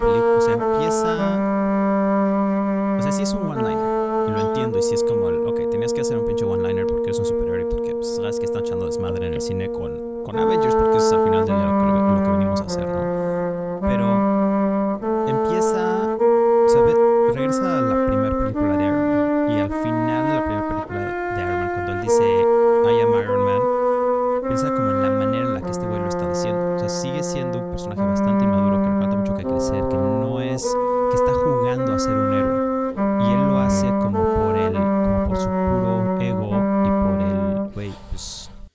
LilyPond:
\new Staff \with { instrumentName = "bassoon" } { \time 4/4 \tempo 4 = 51 ais8 a8 g2 a4 | ais1~ | ais8. a4 g4 f4 g16~ | g8. a4 ais4 c'4 d'16~ |
d'8. dis'4 f'4 ais4 b16~ | b8. c'4 f2 g16~ | g4 c4 b4 c'4 | g4 a8 g8 fis4 g4 | }